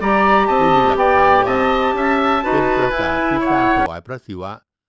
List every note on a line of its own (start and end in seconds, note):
0.00 0.48 G3
0.00 2.42 G4
0.00 0.47 D5
0.00 0.46 A#5
0.46 0.95 C4
0.46 0.95 D#5
0.46 0.95 A5
0.95 1.43 B3
0.95 1.45 D5
0.95 1.45 G5
1.45 1.93 C4
1.45 1.94 D#5
1.45 2.90 A5
1.93 2.42 C#4
1.93 2.44 E5
2.42 2.90 D#4
2.42 2.91 F#4
2.42 3.40 B4
2.90 3.76 E4
2.90 3.86 E4
2.90 3.38 G#5
3.40 3.86 C#5
3.40 3.86 F#5
3.77 3.86 C#4